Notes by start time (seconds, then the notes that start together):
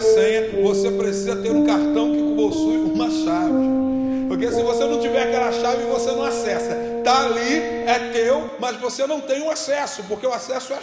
0.00 A3
0.52 G3
1.48 D4
2.50 D#4
3.48 C4
4.51 A#3